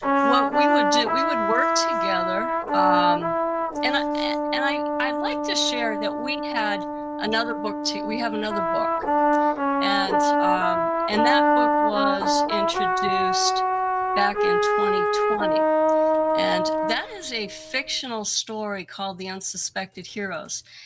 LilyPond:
\new Staff \with { instrumentName = "trombone" } { \time 4/4 \tempo 4 = 113 cis'4 d'4 e'2~ | e'4 d'4 e'4 d'4~ | d'1~ | d'1 |
e'4 d'4 cis'4 d'4 | e'4 d'4. cis'8 d'8 e'8 | fis'2. gis'4~ | gis'4 dis'2. | }